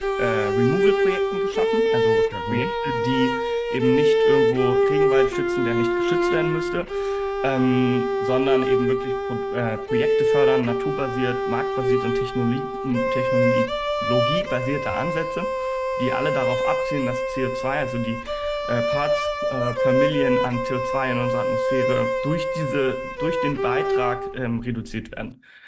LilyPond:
\new Staff \with { instrumentName = "violin" } { \time 4/4 \tempo 4 = 79 g'2 a'4 ais'4~ | ais'4 a'4 g'4 f'4~ | f'4 g'2.~ | g'4 a'4 g'2~ |
g'4 c''4 d''4 c''4~ | c''1 | d''2 c''8 b'8 c''4~ | c''2~ c''8 b'8 g'4 | }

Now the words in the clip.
äh, Removal Projekten geschaffen, also okay. Projekte, die eben nicht irgendwo Regenwald schützen, der nicht geschützt werden müsste, ähm, sondern eben wirklich Pro äh, Projekte fördern, naturbasiert, marktbasiert und Technologie, technologiebasierte Ansätze die alle darauf abzielen, dass CO2, also die äh, Parts äh, per Million an CO2 in unserer Atmosphäre durch diese, durch den Beitrag ähm, reduziert werden.